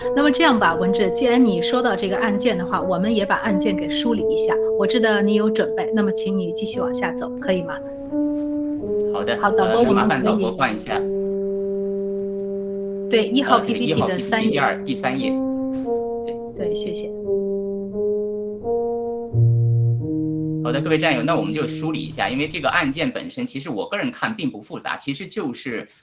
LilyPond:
\new Staff \with { instrumentName = "tuba" } { \time 4/4 \tempo 4 = 87 b4 ais2 b4 | cis'4 d'4 a2~ | a4.~ a16 b4 cis'4 d'16~ | d'8. gis4 a8 g8 fis4 g16~ |
g1~ | g2 c'4 ais4 | gis4 g4 gis4 ais4 | ais,4 dis2. | }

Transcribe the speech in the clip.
那么这样吧，文志，既然你说到这个案件的话，我们也把案件给梳理一下。我知道你有准备，那么请你继续往下走，可以吗？好的。好，导播，我们可以。导播换一下。对，一号 PPT 的三页。第二第三页。对。对，谢谢。好的，各位战友，那我们就梳理一下，因为这个案件本身，其实我个人看并不复杂，其实就是。